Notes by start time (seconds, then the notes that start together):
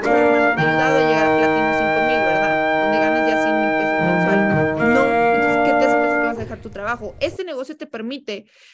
0.00 A#3 D4 A#4 F5
0.56 D#3 D#4 G5
4.01 F3
4.25 G3
4.51 D#3
4.77 A#3 F5
5.31 D4